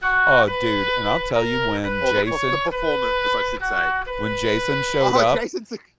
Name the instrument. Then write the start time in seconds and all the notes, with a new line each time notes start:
oboe
0.01 F#4
0.46 B4
1.34 A#4
1.83 B4
2.25 C#5
2.71 B4
3.60 F#4
4.06 B4